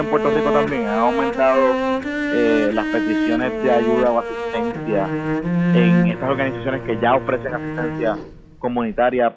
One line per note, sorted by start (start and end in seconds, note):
0.00 0.68 A3
0.68 1.34 A#3
1.34 2.02 C4
2.03 2.71 D4
2.72 3.40 D#4
3.42 4.06 A3
4.06 4.74 A#3
4.75 5.43 D#3
5.43 6.11 F3
6.12 7.48 A#2
7.48 8.16 D#3